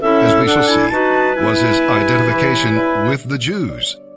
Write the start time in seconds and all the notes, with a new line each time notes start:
0.00 C#4 E4 A4 E5
0.45 D4 F#5
0.67 E4 G#5
0.89 D#4 F#4 B4 A5
1.34 E4 G#5
2.27 E3
2.75 E4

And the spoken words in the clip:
as we shall see, was his identification with the Jews.